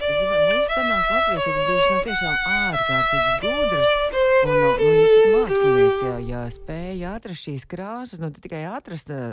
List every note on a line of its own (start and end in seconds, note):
0.00 0.68 D5
0.68 1.36 E5
1.36 2.04 C#5
2.07 2.72 F#5
2.72 3.40 E5
3.42 4.10 D5
4.12 4.46 C5
4.46 4.78 B4
4.78 5.46 A4
5.48 6.16 G4